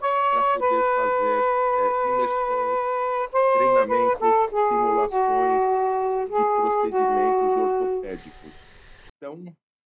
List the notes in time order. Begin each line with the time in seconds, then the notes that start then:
0.00 C#5
0.59 B4
3.32 C5
3.87 B4
4.19 A4
4.51 G#4
5.08 F#4
6.29 G#4
6.89 F#4